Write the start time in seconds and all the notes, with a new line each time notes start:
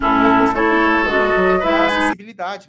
0.00 A2 C#4 E4 A4
0.52 A3 E4 A4 C#5
1.04 G#3 F#4
1.11 D#5
1.36 F#3
1.59 G#3 E4 B4 E5
1.87 D#4 G#5